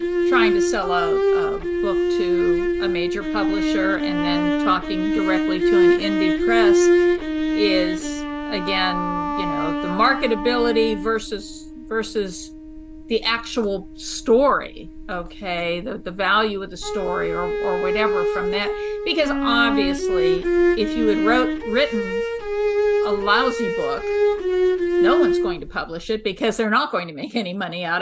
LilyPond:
\new Staff \with { instrumentName = "viola" } { \time 4/4 \tempo 4 = 75 f'4 g'4 f'2 | dis'4 d'4 dis'4 f'8 dis'8 | f'4 dis'4 d'2~ | d'2 dis'2~ |
dis'1~ | dis'4 gis'2. | cis'4 fis'8 f'8 dis'4 ais'4 | gis'4 ais'4 gis'8 fis'8 f'4 | }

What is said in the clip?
trying to sell a, a book to a major publisher and then talking directly to an indie press is again you know the marketability versus versus the actual story okay? The, the value of the story or or whatever from that. Because obviously if you had wrote written a lousy book no one's going to publish it because they're not going to make any money out